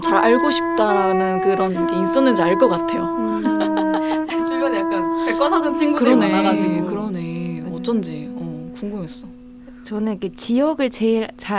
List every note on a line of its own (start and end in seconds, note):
0.02 0.85 E4
0.85 1.70 F#4
1.71 3.41 E4
3.41 4.26 D#4
4.27 5.98 E4
6.03 6.86 D#4
6.86 11.56 B3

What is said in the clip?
잘 알고 싶다라는 그런 게 있었는지 알것 같아요. 제 주변에 약간 백과사전 친구들이 많아가지고 그러네. 어쩐지 어, 궁금했어. 저는 이렇게 지역을 제일 잘